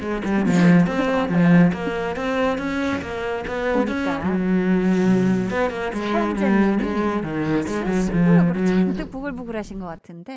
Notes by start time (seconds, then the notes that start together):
0.00 G#3
0.24 G3
0.45 F3
0.87 C4
1.28 F3
1.72 A#3
2.15 C4
2.57 C#4
3.01 A#3
3.47 B3
3.87 C#4
4.23 F#3
5.50 B3
5.70 A#3
5.93 G#3
6.35 G3
6.82 G#3
7.23 D#3
7.67 G#3
7.86 F#3
8.12 F3
8.53 F#3